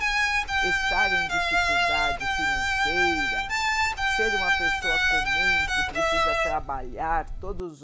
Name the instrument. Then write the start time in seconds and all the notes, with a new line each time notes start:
violin
0.00 G#5
0.47 G5
1.29 F5
2.19 G5
3.49 A5
3.97 G5
4.81 F#5
5.25 G5
5.67 F#5
5.94 E5